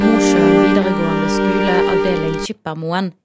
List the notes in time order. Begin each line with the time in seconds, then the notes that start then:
0.00 G3 A#3 D4 G4
0.82 D4 G4 A#4